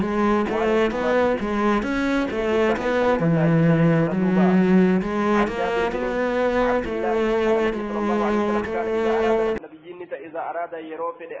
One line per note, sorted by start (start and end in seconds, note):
0.00 0.45 G#3
0.49 0.91 A3
0.91 1.36 B3
1.40 1.82 G#3
1.82 2.28 C#4
2.30 2.76 A3
2.76 3.19 B3
3.19 4.10 E3
4.10 5.01 F#3
5.02 5.47 G#3
5.47 5.92 A#3
5.92 6.83 B3
6.84 7.73 A3
7.73 8.64 G#3
8.64 9.55 A3